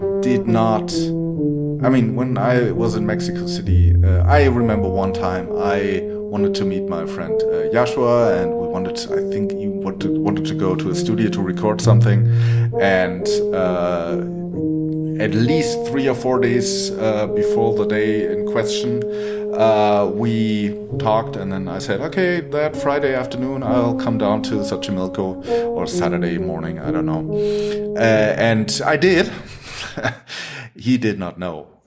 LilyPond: \new Staff \with { instrumentName = "tuba" } { \time 4/4 \tempo 4 = 66 g8 f8 e8 d8 c4 f4 | f,4 ais4 gis4 g4 | a4 ais4 g4 dis4 | f4 ais,4 ais8 gis8 fis8 f8 |
dis4 ais4 g4 gis4~ | gis2. cis4~ | cis4 cis'4 c'4 cis'4 | ais8 f8 fis8 dis8 gis4 cis4 | }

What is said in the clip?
did not, I mean, when I was in Mexico City, uh, I remember one time I wanted to meet my friend uh, Joshua, and we wanted, to, I think, you wanted wanted to go to a studio to record something, and uh, at least three or four days uh, before the day in question, uh, we talked, and then I said, okay, that Friday afternoon I'll come down to Xochimilco or Saturday morning, I don't know, uh, and I did. he did not know